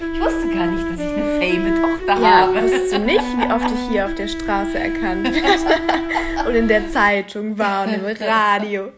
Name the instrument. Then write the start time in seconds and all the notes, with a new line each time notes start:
viola
0.00 E4
0.97 D4
1.47 E4
1.99 F#4
3.02 B3
4.04 E4